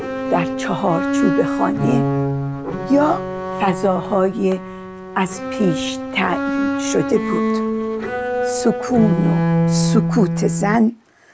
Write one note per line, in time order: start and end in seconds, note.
0.00 0.86 C4
0.86 1.76 C#4
1.77 2.66 C#3
2.70 5.34 F#3
5.34 6.24 C4
6.26 7.14 C#4
7.14 8.04 A3
8.05 8.95 B3
8.96 10.75 E3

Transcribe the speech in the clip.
در چهارچوب خانه یا فضاهای از پیش تعیین شده بود. سکون و سکوت زن